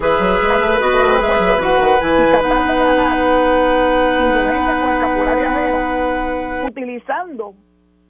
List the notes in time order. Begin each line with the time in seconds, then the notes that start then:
0.00 E3 G#4 B4 E5
0.19 F#3
0.42 G#3
0.60 A3
0.79 B3 F#4 D#5
1.02 A3
1.17 G#3 G#4 E5
1.38 F#3
1.57 E3 F#4 F#5
1.80 D#3
1.99 E3 E4 G#5
2.39 B3 D#4 F#5